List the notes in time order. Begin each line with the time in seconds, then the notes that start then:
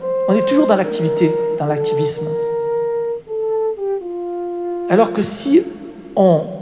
0.00 C5
0.82 A#4
1.64 A4
2.14 A#4
3.26 A4
3.77 G4
4.00 F4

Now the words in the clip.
On est toujours dans l'activité, dans l'activisme. Alors que si on